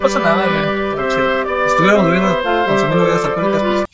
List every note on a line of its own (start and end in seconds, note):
0.00 0.97 G3
0.00 2.42 G4
0.00 0.96 B4
0.00 0.96 D5
0.96 1.46 C4
0.96 1.45 C5
0.96 1.44 E5
1.44 1.93 B3
1.44 1.92 D5
1.44 1.93 D5
1.93 2.17 C4
1.93 3.37 C5
1.93 2.41 E5
2.21 2.43 B3
2.43 2.65 A3
2.43 2.65 F4
2.43 2.67 F5
2.65 2.87 G3
2.65 2.89 G4
2.65 2.90 E5
2.87 3.36 F3
2.87 3.39 A4
2.87 3.85 D5
3.37 3.85 G3
3.37 3.61 G4
3.37 3.85 B4
3.61 3.85 F4